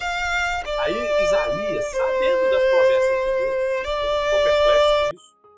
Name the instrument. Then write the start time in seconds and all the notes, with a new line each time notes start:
violin
0.00 F5
0.65 D5
1.93 C5
3.84 D5